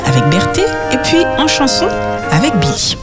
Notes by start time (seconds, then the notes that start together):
0.00 D4 F4 A#4 F5
0.55 D#4 G5
0.84 D4
1.11 C4 C5
1.41 A#3
1.66 G#3 F5
2.21 A#3 C#4 A#4
2.50 G#4